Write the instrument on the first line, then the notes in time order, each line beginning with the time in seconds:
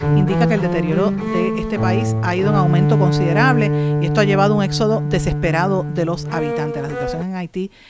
double bass
0.01 D3
0.28 E3
0.60 F3
0.89 G3
1.20 A3
1.76 A2
2.41 D3
6.29 A#3
6.91 B3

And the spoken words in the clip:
indica que el deterioro de este país ha ido en aumento considerable y esto ha llevado a un éxodo desesperado de los habitantes. La situación en Haití